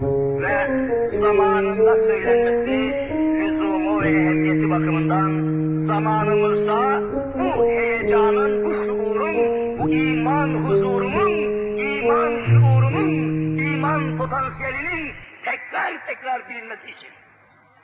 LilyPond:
\new Staff \with { instrumentName = "tuba" } { \time 4/4 \tempo 4 = 135 cis4 cis'8 c'8 ais8 gis8 g4 | a4 ais4 c'8 cis'8 dis'4~ | dis'4 dis2.~ | dis2 gis2 |
cis'8 c'16 cis'16 ais4 gis2~ | gis4 ais4 dis2 | g4 gis2 ais4 | ais,4 dis2. | }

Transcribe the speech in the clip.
Ve zamanında söylenmesi, lüzumu ve ehemmiyeti bakımından zamanımızda bu heyecanın, bu şuurun, bu iman huzurunun, iman şuurunun, iman potansiyelinin tekrar tekrar bilinmesi için.